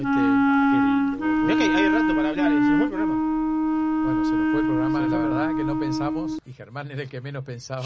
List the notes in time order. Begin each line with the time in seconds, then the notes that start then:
0.00 C#4
1.17 D#4
2.33 D4
2.89 D#4